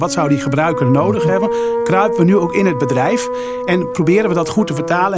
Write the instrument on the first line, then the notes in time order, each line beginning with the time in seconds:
bassoon
0.00 C#4
0.61 B3
1.14 A#3
2.27 B3
3.98 D#3
4.54 E3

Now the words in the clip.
wat zou die gebruiker nodig hebben? Kruipen we nu ook in het bedrijf. En proberen we dat goed te vertalen...